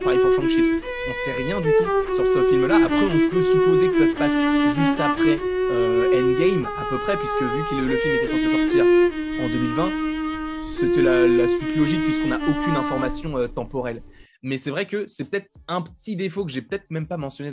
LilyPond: \new Staff \with { instrumentName = "viola" } { \time 4/4 \tempo 4 = 145 fis'4 e'4 b'2 | a'8 g'8 fis'4. e'8 d'8 e'8 | fis'4. e'8 d'4. cis'8 | d'8 e'8 fis'2. |
gis'2. ais'4 | dis'4 f'4 dis'2~ | dis'2 f'2 | dis'2 d'2 | }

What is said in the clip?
Pareil pour Shang-Chi. On sait rien du tout sur ce film-là. Après, on peut supposer que ça se passe juste après euh, Endgame à peu près, puisque vu que le film était censé sortir en 2020, c'était la, suite logique puisqu'on n'a aucune information euh, temporelle. Mais c'est vrai que c'est peut-être un petit défaut que j'ai peut-être même pas mentionné